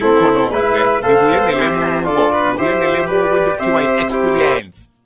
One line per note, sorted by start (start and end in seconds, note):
0.00 0.49 A3
0.00 0.53 C4
0.00 0.50 E4
0.00 0.51 A4
0.49 1.00 G#3
0.49 1.02 E4
0.49 1.02 B4
0.49 1.01 E5
1.01 1.30 A3
1.01 1.53 A4
1.01 2.04 C5
1.01 1.51 F5
1.31 1.56 B3
1.51 2.06 C4
1.51 2.04 G4
1.51 2.02 E5
2.03 2.57 D4
2.03 2.55 F4
2.03 2.32 A4
2.03 2.55 D5
2.32 2.57 B4
2.57 2.80 E4
2.57 4.09 G4
2.57 3.06 C5
2.57 3.09 E5
2.80 3.06 F4
3.06 3.59 G4
3.06 3.57 B4
3.06 3.59 D5
3.59 4.36 C4
3.59 4.10 C5
3.59 4.10 E5
4.09 4.59 E4
4.09 4.59 G4
4.09 4.59 C5
4.37 4.59 A#3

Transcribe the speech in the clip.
imkhonoze nibuye nelemuko nibuye nelemuko into ekuthiwa yi-experience.